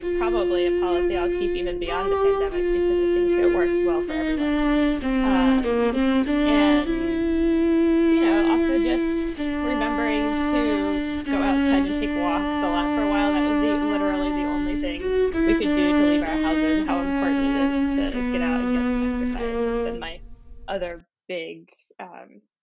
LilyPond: \new Staff \with { instrumentName = "viola" } { \time 4/4 \tempo 4 = 96 f'2. g'4 | f'2~ f'8 dis'8 d'4 | c'4 ais8 c'8 d'4 e'4~ | e'2. d'4~ |
d'2 cis'4 d'4~ | d'1 | fis'8 e'8 d'4 dis'4 cis'4~ | cis'4 b2 ais4 | }